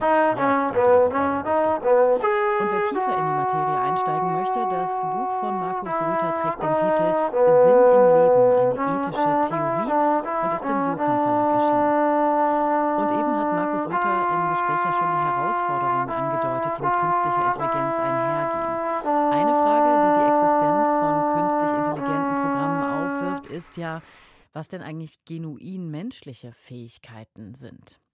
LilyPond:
\new Staff \with { instrumentName = "trombone" } { \time 4/4 \tempo 4 = 82 dis'8 cis'8 b8 cis'8 dis'8 b8 gis'4 | fis'1 | e'4 dis'4 b2 | cis'8 d'8 e'8 d'8 e'8 cis'8 d'4~ |
d'2. f'4~ | f'2 e'4 f'4 | e'2 d'2~ | d'2 cis'2 | }